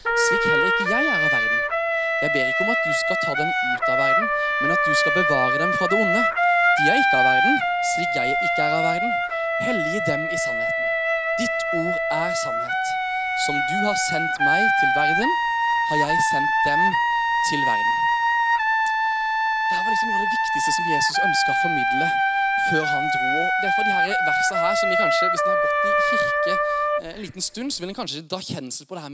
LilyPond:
\new Staff \with { instrumentName = "trumpet" } { \time 4/4 \tempo 4 = 71 ais'4 d''4 e''2 | fis''8 e''8 d''2 e''8 f''8 | g''4 f''2 e''4~ | e''2. fis''4~ |
fis''4 g''4 ais''4 a''4 | ais''2 a''2~ | a''4 g''2 fis''4 | g''8 fis''8 e''4 d''2 | }